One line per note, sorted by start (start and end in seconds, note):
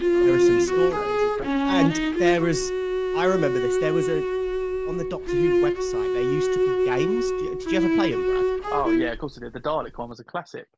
0.00 0.67 F4
0.67 0.91 F#4
0.91 1.39 G#4
1.44 1.89 C#4
1.89 2.13 D#4
2.14 2.37 F4
2.37 5.25 F#4
5.26 5.74 F4
5.74 7.65 F#4
7.65 8.11 E4
8.11 8.59 F#4
8.63 8.84 G#4
8.84 9.08 E4